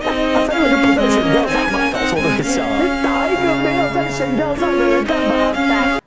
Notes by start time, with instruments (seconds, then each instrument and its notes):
0.00 cello C4, viola D#4, violin G#4 D#5
0.49 viola C#4, cello C#4, violin F5
0.97 cello G#3, viola C4, violin D#5
1.20 cello A#3, viola C#4
1.43 cello C4, viola D#4, violin G#5
1.69 cello A#3, viola C#4
1.92 cello C4, viola D#4, violin F#5
2.15 cello G#3, viola C4, violin G#5
2.41 cello C#4, viola C#4, violin F5
3.35 cello C#3
4.57 cello C#4, viola F4, violin C#5
5.04 cello C4, viola D#4, violin D#5
5.53 cello C#4, viola C#4, violin F5
5.77 viola C4
5.90 viola G#4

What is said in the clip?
啊，蔡英文就不在选票上吗？搞错对象啊。你！打一个没有在选票上的人干嘛？对，